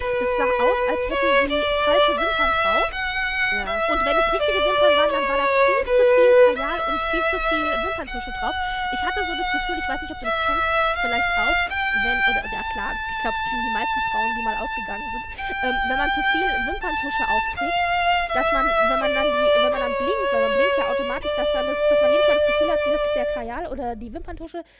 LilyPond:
\new Staff \with { instrumentName = "violin" } { \time 4/4 \tempo 4 = 82 b'4. cis''8 d''4 e''4 | fis''4 e''4 d''4 cis''4 | b'4 e''2 fis''4~ | fis''2 e''4 f''4 |
g''4 a''2.~ | a''4 g''2 a''4 | f''4 e''4 d''4 cis''4~ | cis''4 d''2. | }